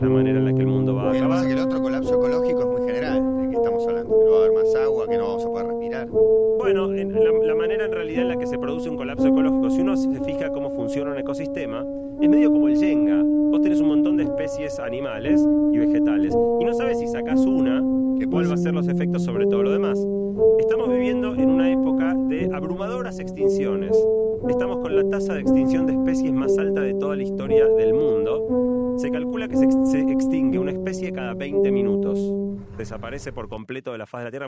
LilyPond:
\new Staff \with { instrumentName = "tuba" } { \time 4/4 \tempo 4 = 59 c4 c'4 b4 c'8 ais8 | a4 ais4 a8 g8 a4 | b4 c'4 cis'2 | d'2 cis'4 d'4 |
ais4 c'4 f4 g4 | a8 b8 c'4 fis4 g8 a8 | b8 g8 c'4 g4 a4 | b4 c'4 fis4 g4 | }